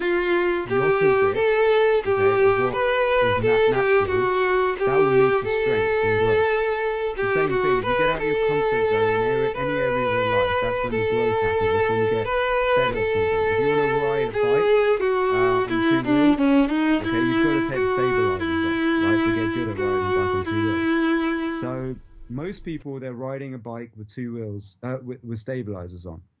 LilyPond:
\new Staff \with { instrumentName = "violin" } { \time 4/4 \tempo 4 = 88 f'4 g'4 a'4 g'4 | b'4 a'8 g'8 fis'4 g'4 | a'2~ a'8 g'8 fis'8 b'8 | a'2 b'2 |
a'2 b'4 a'4~ | a'4 gis'4 fis'4 e'8 d'8 | cis'8 dis'8 e'4 fis'4 e'4~ | e'4 fis'4 e'2 | }